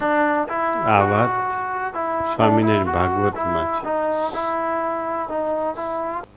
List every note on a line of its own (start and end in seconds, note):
0.00 0.47 D4
0.48 0.96 E4
0.99 1.94 F#4
1.94 2.38 E4
2.38 2.62 D4
2.62 2.86 E4
2.86 3.34 F#4
3.35 3.83 E4
3.84 4.32 D#4
4.33 5.28 E4
5.28 5.75 D#4
5.75 6.23 E4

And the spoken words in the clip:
આ વાત સ્વામિનારાયણ ભાગવતમાં છે.